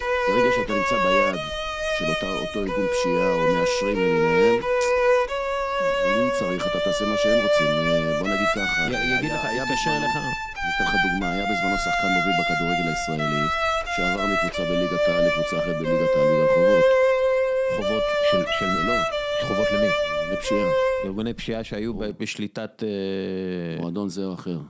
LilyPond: \new Staff \with { instrumentName = "violin" } { \time 4/4 \tempo 4 = 91 b'4 cis''4 dis''2 | b'2 ais'4 b'4 | cis''2 d''2~ | d''8 e''8 fis''8 g''8 a''2 |
g''4 f''2. | e''4 f''8 e''8 d''2 | c''2. d''4 | e''4 d''2 c''4 | }